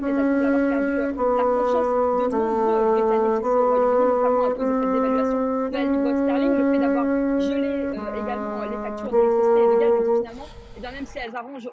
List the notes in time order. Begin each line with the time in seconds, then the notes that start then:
0.00 C#4
1.16 B3
2.31 A3
3.41 B3
4.58 C4
5.71 C#4
7.96 G#3
9.10 A#3